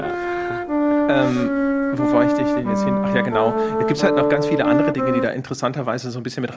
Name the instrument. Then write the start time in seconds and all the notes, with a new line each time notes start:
bassoon
0.00 F4
0.67 D4
1.33 C#4
1.96 D4
2.64 G3
3.29 A3
3.97 D3
4.60 D4
4.97 C4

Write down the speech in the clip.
Ja. Ähm, wo war ich denn jetzt hin? Ach ja, genau. Es gibt halt noch ganz viele andere Dinge, die da interessanterweise so ein bisschen mit